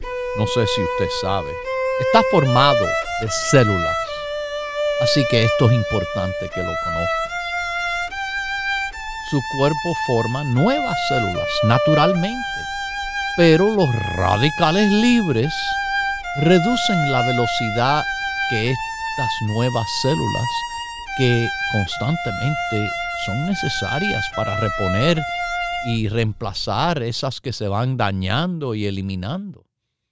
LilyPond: \new Staff \with { instrumentName = "violin" } { \time 4/4 \tempo 4 = 74 b'2 c''4 d''8 e''16 f''16 | e''4 d''2. | e''4 f''4 g''4 a''4~ | a''4 f''4 d''4 g''4~ |
g''4 gis''2 g''4 | f''2 g''4 a''4 | ais''2 g''4 f''4~ | f''4 g''4 e''4 f''4 | }